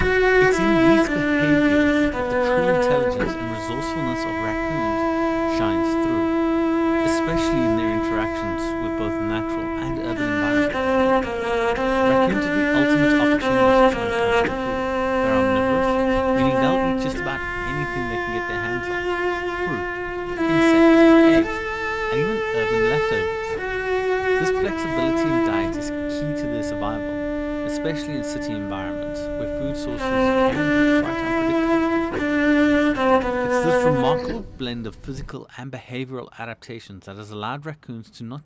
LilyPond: \new Staff \with { instrumentName = "cello" } { \time 4/4 \tempo 4 = 56 fis'8 e'8 d'4 b4 e'4~ | e'1~ | e'4. d'8 c'8 ais8 c'8 d'8~ | d'8 c'8 ais8 c'2~ c'8 |
f'2. e'4 | a'2 fis'4 e'4 | d'1 | c'8 d'8 e'4 d'8. c'16 b4 | }